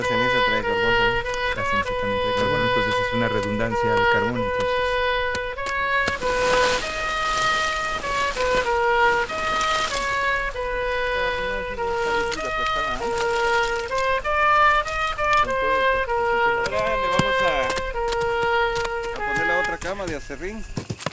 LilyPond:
\new Staff \with { instrumentName = "oboe" } { \time 4/4 \tempo 4 = 97 b'4 ais'4 b'8 cis''8 b'4~ | b'2 ais'4 b'4~ | b'4 cis''4 b'4 dis''4~ | dis''4 cis''8 b'8 ais'4 dis''4 |
cis''4 b'2 ais'4 | dis''4 ais'4. c''8 d''4 | dis''8 d''8 c''4 ais'4 c''4~ | c''4 ais'2 gis'4 | }